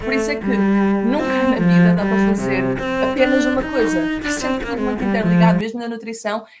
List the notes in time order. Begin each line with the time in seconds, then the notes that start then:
0.01 A3
0.42 G3
1.19 C4
1.58 F3
1.99 G3
2.37 C3
2.78 C4
3.17 D4
3.61 D#4
4.22 D4
4.40 C4
4.63 A#3
4.77 G#3
5.01 G3
5.23 F3